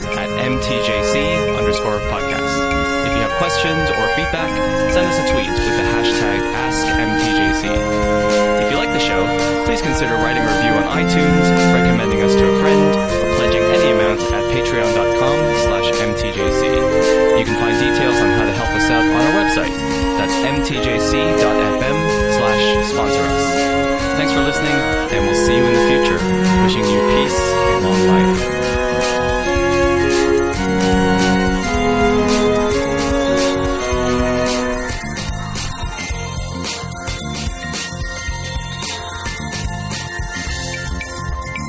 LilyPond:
<<
  \new Staff \with { instrumentName = "violin" } { \time 4/4 \tempo 4 = 55 dis''2 f''4 g''4 | gis''2 g''4 f''4~ | f''4 g''4 f''4 dis''4~ | dis''4 d''2 c''4 |
gis''4 g''8 gis''8 ais''4 dis''4 | gis''4 f''4 fis''4 gis''4 | ais''2 gis''2 | fis''4 f''8 dis''8 cis''4 dis''4 | }
  \new Staff \with { instrumentName = "violin" } { \time 4/4 c''2 cis''2 | c''4 ais'2 c''4 | ais'2 a'4 ais'4 | c''4 ais'2 g'8 a'8 |
ais'2. gis'4 | c''4 cis''2 b'4 | ais'8 b'8 cis''8 ais'8 dis''4 cis''8 gis'8 | ais'4 gis'4. fis'4. | }
  \new Staff \with { instrumentName = "viola" } { \time 4/4 gis'2. ais'4 | dis'4 f'4 dis'2 | d'4 dis'8 d'8 c'4 g'4 | f'2. dis'4 |
f'4 dis'4 cis'4 dis'4 | gis'2 cis'8 dis'8 f'4 | fis'2. f'4 | cis'4 b4 cis'4 b4 | }
  \new Staff \with { instrumentName = "cello" } { \time 4/4 gis2 cis'4 ais4 | c'4 d'4 dis'4 gis4 | ais4 dis4 f4 g4 | a4 ais2 c'4 |
d'4 dis'4 ais4 c'4 | gis4 cis'4 ais4 gis4 | fis8 gis8 ais8 fis8 b4 cis'4 | fis4 gis4 ais4 b4 | }
>>